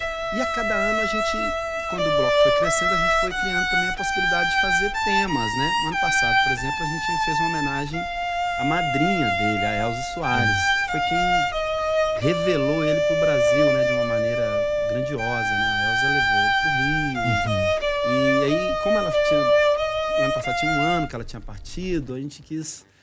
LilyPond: \new Staff \with { instrumentName = "violin" } { \time 4/4 \tempo 4 = 91 e''2. d''4 | e''4 fis''4 g''4. a''8 | ais''4 g''4 a''2 | f''2.~ f''8 g''8~ |
g''8 f''4 dis''4 d''4.~ | d''2. g''4~ | g''2 f''8 dis''8 d''4 | dis''4 d''4 dis''4 f''4 | }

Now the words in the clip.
E a cada ano a gente quando o bloco foi crescendo, a gente foi criando também a possibilidade de fazer temas, né? No ano passado, por exemplo, a gente fez uma homenagem à madrinha dele, a Elza Soares, é. que foi quem revelou ele para o Brasil, né? De uma maneira grandiosa, né? A Elza levou ele para o Rio. Uhum. E, e aí, como ela tinha... No ano passado tinha um ano que ela tinha partido, a gente quis